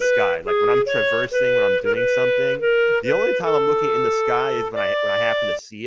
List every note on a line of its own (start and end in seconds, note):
0.00 0.39 B4
0.44 0.86 G#4
0.86 1.29 C#5
1.31 1.83 B4
1.83 1.94 A#4
1.95 2.59 B4
2.59 3.02 A#4
3.03 3.43 B4
3.43 4.72 A4
4.73 5.59 D5